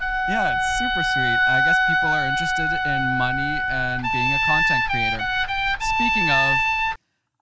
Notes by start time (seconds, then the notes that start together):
0.00 F#5
4.03 A5
4.88 G5
5.18 F#5
5.47 G5
5.80 A5